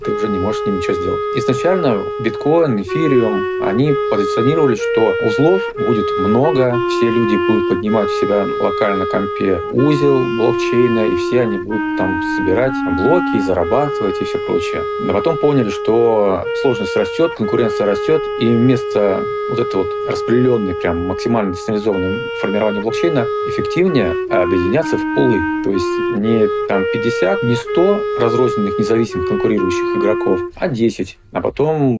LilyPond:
\new Staff \with { instrumentName = "clarinet" } { \time 4/4 \tempo 4 = 63 gis'2. fis'4 | gis'4 ais'4 gis'8. fis'16 f'4~ | f'16 gis'2 f'4.~ f'16~ | f'16 dis'4 cis'4 gis'4.~ gis'16~ |
gis'4~ gis'16 ais'4 gis'4.~ gis'16~ | gis'2. ais'4 | gis'4 fis'8 f'8 dis'4 f'8 gis'8 | ais'4 gis'4. fis'8 f'4 | }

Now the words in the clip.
ты уже не можешь с ним ничего сделать. Изначально биткоин, эфириум, они позиционировали, что узлов будет много, все люди будут поднимать в себя локально на компе узел блокчейна, и все они будут там собирать блоки, зарабатывать и все прочее. А потом поняли, что сложность растет, конкуренция растет, и вместо вот это вот распределенное, прям максимально децентрализованное формирование блокчейна эффективнее объединяться в пулы. То есть не там 50, не 100 разрозненных независимых конкурирующих игроков, а 10, а потом